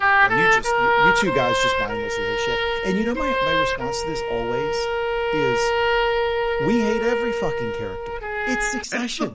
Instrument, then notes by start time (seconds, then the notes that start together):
oboe
0.00 G4
0.29 A4
0.63 A#4
1.25 C5
1.88 A#4
3.15 C5
3.79 A#4
8.21 G#4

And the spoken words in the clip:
well, you just, you, you two guys just mindlessly hate Shiv. And you know, my, my response to this always is we hate every fucking character. It's That's succession.